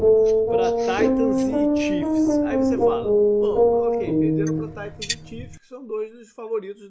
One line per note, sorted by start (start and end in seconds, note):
0.00 0.46 A3
0.46 0.97 A#3
1.00 1.51 C4
1.52 2.01 D4
2.01 2.27 D#4
2.27 2.50 D4
2.50 2.75 C4
2.79 3.03 A#3
3.03 3.54 G#3
3.55 4.05 A#3
4.06 4.57 D#3